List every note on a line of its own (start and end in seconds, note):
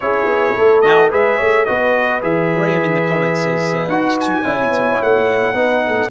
0.00 0.25 C#4
0.00 0.84 E4
0.00 0.56 G#4
0.00 0.81 C#5
0.25 0.53 B3
0.56 1.11 A3
0.56 1.11 A4
0.81 1.10 F#4
0.81 1.09 D#5
1.10 1.39 G#3
1.10 1.66 G#4
1.10 1.37 B4
1.10 1.65 E5
1.37 1.68 A3
1.37 1.65 C#5
1.65 2.22 B3
1.65 2.21 F#4
1.65 4.45 B4
1.65 2.20 D#5
2.21 3.88 E3
2.21 3.88 G#4
2.21 3.89 E5
3.88 4.43 D#4
3.88 4.45 F#4
3.88 4.16 F#5
4.19 5.02 G#5
4.44 4.69 C#4
4.44 5.54 E4
4.44 5.55 C#5
4.69 4.97 B3
5.02 5.54 A3
5.02 6.09 F#5
5.54 6.09 B3
5.54 6.09 D#4
5.54 5.83 B4
5.86 6.09 A4